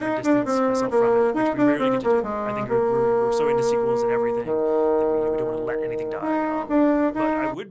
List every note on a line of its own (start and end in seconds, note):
0.00 0.22 D#4
0.23 0.45 D4
0.45 0.89 C4
0.90 1.34 A#3
1.34 1.56 D#4
1.56 1.78 D4
1.78 2.00 C4
2.03 2.22 A#3
2.22 2.67 G#3
2.68 4.44 A#3
4.44 6.21 D#3
6.21 6.65 D#4
6.68 7.13 D4
7.14 7.54 D#4